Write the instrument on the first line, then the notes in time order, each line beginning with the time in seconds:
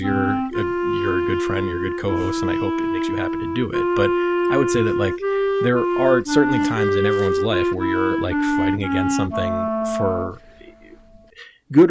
clarinet
0.00 C4
0.51 F4
2.05 E4
3.70 F4
5.19 G4
5.72 F4
6.24 D4
6.74 G4
7.49 F4
7.76 E4
8.27 D4
8.78 C#4
9.29 A3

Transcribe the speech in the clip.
you're a, you're a good friend, you're a good co-host, and I hope it makes you happy to do it. But I would say that like there are certainly times in everyone's life where you're like fighting against something for good